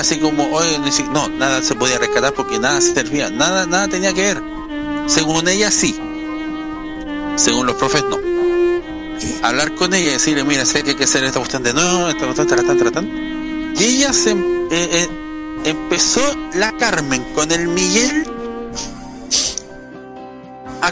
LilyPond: \new Staff \with { instrumentName = "viola" } { \time 4/4 \tempo 4 = 102 dis'4 d'4 dis'4 gis'4 | g'8 f'8 dis'2. | d'4 dis'2. | d'4 g'4 f'4 dis'4~ |
dis'1 | f'8 dis'8 f'4 dis'2 | f'4 dis'2.~ | dis'2 d'4 ais4 | }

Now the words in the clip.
así como, oye, ni si- no, nada se podía rescatar porque nada servía. Nada, nada tenía que ver. Según ella sí. Según los profes no. Hablar con ella y decirle, mira, sé que hay que hacer esta cuestión de no, esta cuestión, taratán, taratán. Y ella se em- eh, eh, empezó la Carmen con el Miguel a